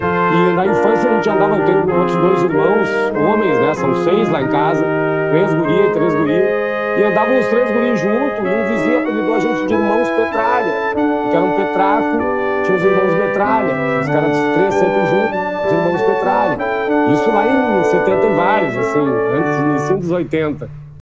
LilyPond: <<
  \new Staff \with { instrumentName = "trumpet" } { \time 4/4 \tempo 4 = 96 c''4 ais'2 gis'4 | ais'4 c''4 gis'4 ais'4~ | ais'4 c''8 cis''8 dis''2~ | dis''4. e''4 fis''4 gis''8~ |
gis''8 a''4 fis''2 d''8~ | d''4. e''4 fis''4 g''8~ | g''8 a''2 g''8 fis''4~ | fis''4 e''4. d''4. | }
  \new Staff \with { instrumentName = "horn" } { \time 4/4 a'4 f'4 g'4 f'4 | dis'2 f'4 g'4~ | g'4 gis'8 ais'8 c''2~ | c''4. cis''4 b'4.~ |
b'8 a'2. g'8~ | g'8 b'4 c''8 b'8 a'4 b'8~ | b'8 d''4 cis''8 d''8 a'4. | b'2 a'2 | }
  \new Staff \with { instrumentName = "trombone" } { \time 4/4 f'4 d'4 dis'8 d'8 c'4 | ais4 gis8 ais8 c'8 gis8 dis'4~ | dis'2 gis'2~ | gis'2~ gis'8 fis'4 e'8~ |
e'4. d'2~ d'8~ | d'8 g'2 d'4.~ | d'4 e'8 fis'4 e'8 d'4~ | d'2 cis'4 fis'4 | }
  \new Staff \with { instrumentName = "tuba" } { \time 4/4 f4 ais4 dis4 f4 | g4 gis4 f4 dis4~ | dis4 gis2.~ | gis4. cis'8 dis'4. e'8~ |
e'8 cis'4 d'2 b8~ | b8 g4 c'4 d'4 g8~ | g8 fis8 g8 a8 b8 cis'8 d'8 cis'8 | b8 a8 g4 a4 d4 | }
>>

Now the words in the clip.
E na infância a gente andava, eu tenho outros dois irmãos, homens, né, são seis lá em casa, três gurias e três gurias, e andavam os três guris junto, e um vizinho apelidou a gente de irmãos Petralha, porque era um petraco, tinha os irmãos Metralha, os caras três sempre juntos, os irmãos Petralha. Isso lá em 70 e vários, assim, antes do início dos 80.